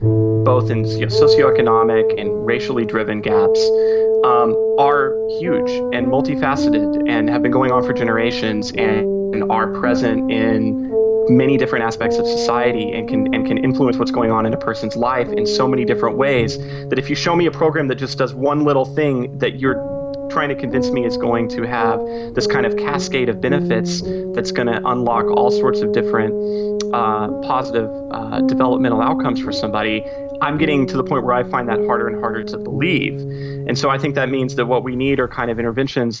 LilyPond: \new Staff \with { instrumentName = "tuba" } { \time 4/4 \tempo 4 = 55 a,4 a4 gis4 a4~ | a4 b8 c'8 d'4 b4 | g4 c'4 a4 ais4 | c'4 cis'4 gis4 cis4~ |
cis2 cis'4 b4 | ais8 gis8 fis8 f8 fis4 gis4~ | gis4 cis'4 c'4 cis'4 | fis4 gis4 cis2 | }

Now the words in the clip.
both in you know, socioeconomic and racially driven gaps, um, are huge and multifaceted and have been going on for generations and, and are present in many different aspects of society and can and can influence what's going on in a person's life in so many different ways that if you show me a program that just does one little thing that you're trying to convince me is going to have this kind of cascade of benefits that's going to unlock all sorts of different uh, positive uh, developmental outcomes for somebody I'm getting to the point where I find that harder and harder to believe. And so I think that means that what we need are kind of interventions